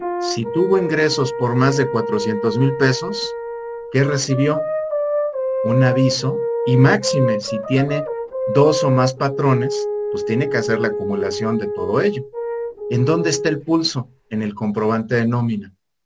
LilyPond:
\new Staff \with { instrumentName = "horn" } { \time 4/4 \tempo 4 = 141 f'4 ais'2.~ | ais'1~ | ais'4. c''8 d''8 dis''4 d''8~ | d''8 c''2 ais'4.~ |
ais'8 c''4 cis''8 dis''16 f''16 dis''8 ais'8 c''8~ | c''4. gis'2~ gis'8~ | gis'1~ | gis'4 ais'4 gis'2 | }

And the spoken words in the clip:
si tuvo ingresos por más de 400 mil pesos, ¿qué recibió? Un aviso y máxime, si tiene dos o más patrones, pues tiene que hacer la acumulación de todo ello. ¿En dónde está el pulso? En el comprobante de nómina.